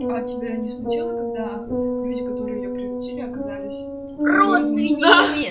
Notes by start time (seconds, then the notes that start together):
0.00 B3
0.84 A#3
1.69 B3
3.35 C#4
4.17 D4